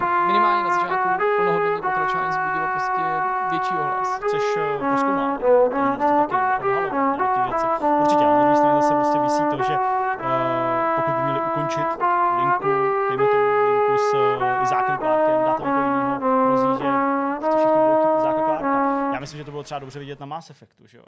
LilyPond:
\new Staff \with { instrumentName = "trombone" } { \time 4/4 \tempo 4 = 100 f'4. fis'8 gis'4 fis'4~ | fis'2. gis'4 | cis'4 b8 cis'8 d'8 fis'8 g'8 cis'8 | fis'8 e'8 d'2. |
fis'4 e'2. | f'4 g'4 gis'2 | fis'4 dis'4 cis'4 c'4 | cis'4 dis'2 cis'4 | }